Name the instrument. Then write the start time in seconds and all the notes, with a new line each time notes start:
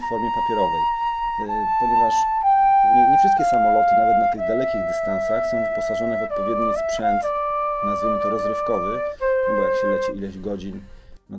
flute
0.00 A#5
1.46 A5
2.42 G5
3.38 F5
4.36 E5
6.30 D5
6.75 E5
7.01 F5
7.22 D5
9.19 C5